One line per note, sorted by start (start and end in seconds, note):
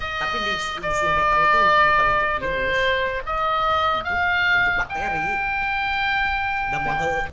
0.00 0.80 D#5
0.82 2.41 D5
2.41 3.22 C5
3.26 4.04 D#5
4.04 4.85 F5
4.89 7.30 G5